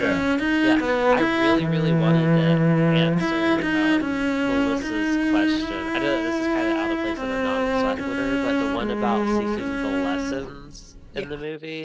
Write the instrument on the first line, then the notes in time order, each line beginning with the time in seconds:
cello
0.00 C#4
0.39 D#4
0.80 B3
1.18 E4
1.58 E3
3.19 E4
3.61 D#4
4.00 C#4
4.82 D#4
5.59 E4
7.16 C4
7.99 C#4
8.79 G#3
9.59 C#4